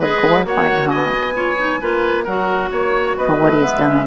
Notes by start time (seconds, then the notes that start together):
0.00 G#3 G#4 B4 D#5
0.43 A#3 F#4 C#5 F#5
0.89 B3 D#5 G#5
1.34 F4 C#5
1.57 D#4
1.80 A#3 F4 B4
2.24 F#3 F#4 A#4 F#5
2.70 A#3 C#5
3.16 B3 B4 D#5
3.39 A3
3.58 G#3 B3 E5
3.86 C#4